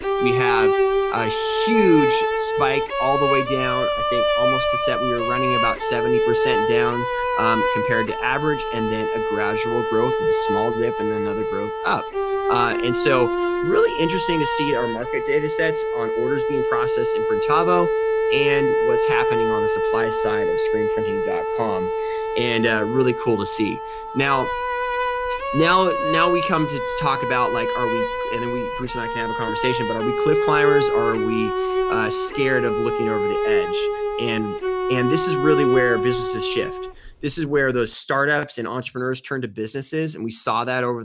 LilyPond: \new Staff \with { instrumentName = "violin" } { \time 4/4 \tempo 4 = 52 g'4 a'4. cis''8 d''4~ | d''8 cis''8 a'4 b'4 a'4~ | a'2~ a'8 g'8 f'4 | ais'4 a'2.~ |
a'1~ | a'4 b'4 cis''4 b'4~ | b'4 ais'4 gis'4 fis'4 | gis'2 fis'2 | }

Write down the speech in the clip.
We have a huge spike all the way down. I think almost to set, we were running about 70% down um, compared to average, and then a gradual growth with a small dip and then another growth up. Uh, and so, really interesting to see our market data sets on orders being processed in Printavo and what's happening on the supply side of screenprinting.com and uh, really cool to see. Now now now we come to talk about like are we and then we bruce and i can have a conversation but are we cliff climbers are we uh, scared of looking over the edge? And and this is really where businesses shift. This is where those startups and entrepreneurs turn to businesses and we saw that over